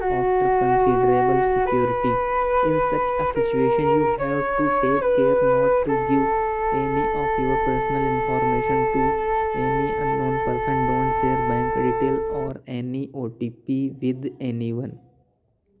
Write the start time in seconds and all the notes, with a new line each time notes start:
0.00 F#4
1.66 B4
3.34 A#4
4.18 C#5
5.01 B4
5.87 A4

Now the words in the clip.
after considerable security in such a situation you have to take care not to give any of your personal information to any unknown person. Don't share bank detail or any otp with anyone.